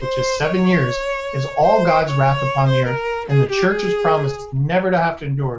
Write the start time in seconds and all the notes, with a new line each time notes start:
0.00 C5
0.42 C#5
1.63 C5
2.07 C#5
2.66 C5
2.85 A#4
3.29 G#4
3.49 G4
3.69 G#4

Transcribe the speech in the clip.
which is seven years, is all God's wrath upon the earth. And the church is promised never to have to endure